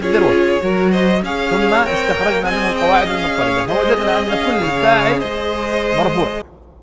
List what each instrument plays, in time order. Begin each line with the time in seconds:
0.00 cello C#4, viola F4, violin G#4 C#5
0.60 cello F#3, viola F#4, violin A#4
0.91 violin C5 D#5
1.22 cello C#4, viola G#4, violin C#5 F5
1.84 cello C4, viola A#4, violin G5
2.14 cello A#3
2.42 cello C4, viola G#4, violin D#5 G#5
2.76 violin G5
3.04 cello C#4, violin F5
3.37 violin C#5
3.67 cello G#3, violin C5 D#5
3.96 cello C4, violin D#5
4.27 cello C#4, violin F5
4.61 cello C#3, violin C#5
5.18 cello G#3, violin C5 D#5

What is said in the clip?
الذروة. ثم استخرجنا منه القواعد المضطردة فوجدنا أن كل فاعل مرفوع.